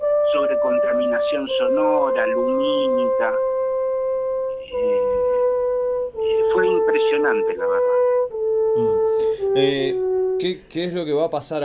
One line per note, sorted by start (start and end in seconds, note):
0.00 1.45 D5
1.47 4.70 C5
4.70 6.13 B4
6.13 7.57 A4
7.57 8.30 B4
8.30 9.38 A4
9.38 9.74 G4
9.77 10.49 F#4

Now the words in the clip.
sobre contaminación sonora lumínica eh, eh, fue impresionante la verdad Mm. Eh, ¿qué, es lo que va a pasar